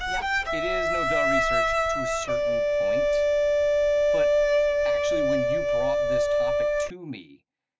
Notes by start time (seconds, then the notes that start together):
0.00 F#5
0.21 G5
0.45 E5
2.27 D5